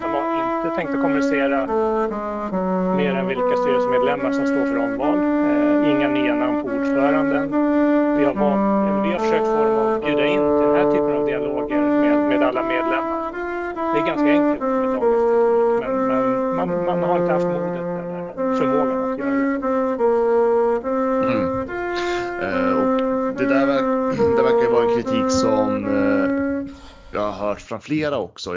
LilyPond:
\new Staff \with { instrumentName = "bassoon" } { \time 4/4 \tempo 4 = 72 e'4 cis'4 a8 gis8 fis4 | b4 cis'4 d'2 | cis'4 d'4 g4 a4 | d2 d'4 e'4 |
f'8 e'8 d'8 c'8 ais4 c'4 | f2 c'4 cis'8 c'8 | ais4 c'4 f'4 c'4 | cis'8 c'8 ais4 c'4 cis'4 | }